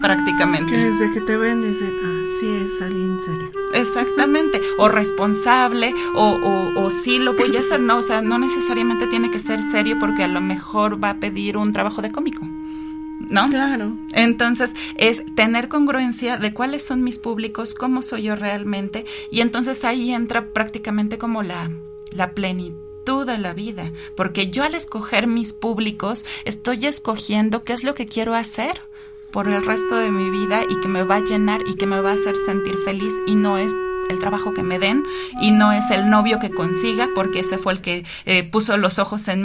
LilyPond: \new Staff \with { instrumentName = "clarinet" } { \time 4/4 \tempo 4 = 51 d'8 e'8 fis'2 g'4~ | g'4 f'4 g'4 f'4 | d'4 dis'2.~ | dis'2 gis'2~ |
gis'1~ | gis'1~ | gis'4 fis'2 g'4 | fis'2 b4 fis'4 | }